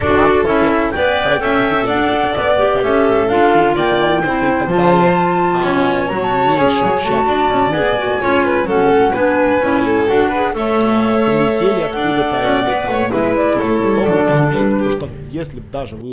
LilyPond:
<<
  \new Staff \with { instrumentName = "flute" } { \time 4/4 \tempo 4 = 128 d''4 e''4 g''2 | fis''4 d''4 e''4 f''4 | g''2 a''2 | gis''4 ais''16 a''8. gis''4 a''4~ |
a''8 gis''2 fis''4 gis''8~ | gis''4. fis''4 e''4.~ | e''4. fis''2~ fis''8 | e''8 d''8 cis''4 d''4 b'4 | }
  \new Staff \with { instrumentName = "violin" } { \time 4/4 a'2 d''4 e''4 | d''2 a'2 | d''4 c''2. | cis''2.~ cis''8 d''8~ |
d''4. cis''8 b'8 a'4 b'8~ | b'4 a'4 b'8 cis''4.~ | cis''4. d''2 cis''8 | b'4 a'2~ a'8 g'8 | }
  \new Staff \with { instrumentName = "clarinet" } { \time 4/4 fis'4 e'4 b'4 a'4~ | a'4. g'4. f'4~ | f'4 e'4 f'2~ | f'4 fis'4 gis'4 fis'4~ |
fis'8 gis'8 fis'8 f'4 cis'4 d'8~ | d'8 e'4 fis'8 gis'8 a'4.~ | a'2. b'4 | e'2 d'2 | }
  \new Staff \with { instrumentName = "double bass" } { \time 4/4 d'4 cis'4 b4 cis'4 | d'4 b4 cis'4 d'4 | ais4 c'4 f2 | cis'4 fis4 cis'8 fis8 a8 d'8 |
cis'8 b4 cis'4 fis4 b8~ | b8 cis'4 d'4 a4.~ | a4. d'4 cis'8 b8 a8 | gis4 a8 g8 fis8 d8 g4 | }
>>